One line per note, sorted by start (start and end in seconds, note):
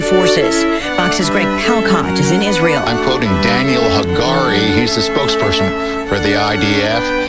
0.00 0.39 D4
0.00 0.40 F#4
0.00 0.80 A4
0.00 0.40 D5
0.39 0.79 C#4
0.39 0.81 E4
0.39 0.80 E5
0.80 1.01 B3
0.80 1.62 D4
0.80 1.21 D5
0.80 1.19 F#5
1.01 1.21 A3
1.19 1.62 G3
1.19 1.62 B4
1.19 2.01 E5
1.62 1.82 A3
1.62 2.43 C#4
1.62 2.03 A4
1.83 2.01 G3
2.01 2.42 F#3
2.01 2.43 A#4
2.01 3.23 F#5
2.43 2.83 B3
2.43 3.65 D4
2.43 2.82 B4
2.82 3.24 A3
2.82 3.23 F#4
3.23 3.63 G3
3.23 3.64 B4
3.23 4.04 E5
3.63 4.04 A3
3.63 4.05 C#4
3.63 6.90 A4
4.05 4.25 D3
4.05 4.86 D4
4.05 4.86 F#5
4.25 4.45 E3
4.48 4.68 F#3
4.70 4.84 D3
4.84 6.05 A3
4.84 6.08 C#4
4.84 6.06 E5
6.05 6.46 D4
6.05 7.27 D4
6.05 6.87 F#5
6.50 6.89 C#4
6.89 7.27 B3
6.89 7.27 B4
6.89 7.27 G5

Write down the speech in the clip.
forces. Fox's Greg Palkot is in Israel. I'm quoting Daniel Hagari. He's the spokesperson for the IDF.